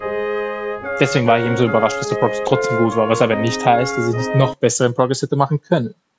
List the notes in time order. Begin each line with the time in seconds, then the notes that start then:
0.00 G#3 G#4 C5 D#5
0.81 C#4 C#5 F5
1.25 A#3 A#4 F#5
1.45 C4
1.66 C#4 G#4 F5
2.03 G#3 D#5
2.10 C5
2.48 A3 F4 F5
2.89 A#3 A#4 C#5
3.29 C4 D#4 G#4 D#5
3.71 C#4 F5
4.12 C4 D#4 D#5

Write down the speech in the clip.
deswegen war ich eben so überrascht, dass der Progress trotzdem gut war, was aber nicht heißt, dass ich nicht noch besseren Progress hätte machen können.